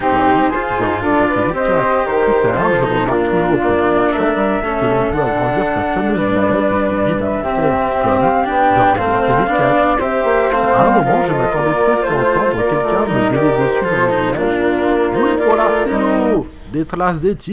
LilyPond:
<<
  \new Staff \with { instrumentName = "flute" } { \time 4/4 \tempo 4 = 117 c''2 d''4 dis''4 | c''2 ais'4 d''4 | e''2 fis''2 | d''2 e''2 |
f''8 g''4 f''2 e''8~ | e''8 f''4. dis''8 d''4 c''8~ | c''8 d''4 dis''8 d''8 c''4. | ais'4. c''8 d''4 dis''4 | }
  \new Staff \with { instrumentName = "flute" } { \time 4/4 g'4 gis'4 a'8 b'8 c''4 | ais'4 a'4 f'2 | ais'4 a'2. | b'2~ b'8 g'4.~ |
g'4. c''4 d''4 c''8~ | c''4. ais'8 a'8 ais'4 c''8~ | c''8 ais'2~ ais'8 a'4 | f'2 ais'2 | }
  \new Staff \with { instrumentName = "cello" } { \time 4/4 dis'4 f'2 g'4~ | g'4 f'8 dis'8 d'2~ | d'4 cis'4 d'2~ | d'2~ d'8 c'4.~ |
c'8 d'4 c'4 d'4 g'8~ | g'8 c'4 f'2~ f'8~ | f'4. dis'8 g'4 f'8 dis'8 | d'4. dis'8 f'4 dis'4 | }
  \new Staff \with { instrumentName = "bassoon" } { \time 4/4 c'4 f'8 dis'8 d'4 c'4 | dis4 f4 ais,4 ais4 | a8 g8 a4 d2 | g2~ g8 c4 c'8~ |
c'8 b4 a4 b4 c'8 | ais8 a8 g8 f4 ais4 a8~ | a8 ais8 a8 g8 dis4 f4 | ais,4 ais4. a8 g4 | }
>>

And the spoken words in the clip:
comme dans Resident Evil 4. Plus tard, je remarque toujours auprès du marchand que l'on peut agrandir sa fameuse mallette et ses grilles d'inventaire, comme dans Resident Evil 4. À un moment, je m'attendais presque à entendre quelqu'un me gueuler dessus dans le village. Un forastero Détrace des